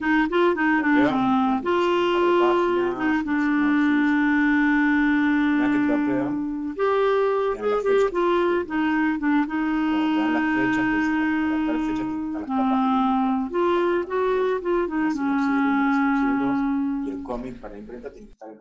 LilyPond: \new Staff \with { instrumentName = "clarinet" } { \time 4/4 \tempo 4 = 111 dis'8 f'8 dis'8 d'8 c'4 f'4~ | f'4. dis'8 d'2~ | d'1~ | d'8 g'4. gis'8 g'8 f'4 |
dis'4 d'8 dis'2~ dis'8~ | dis'2. c'4~ | c'4 f'4 fis'4 f'8 dis'8 | cis'1 | }